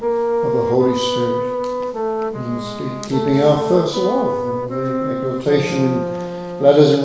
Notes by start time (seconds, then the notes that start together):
0.00 A#3
0.77 B3
1.93 A3
2.32 G#3
3.10 A3
3.91 B3
4.68 C4
5.44 F3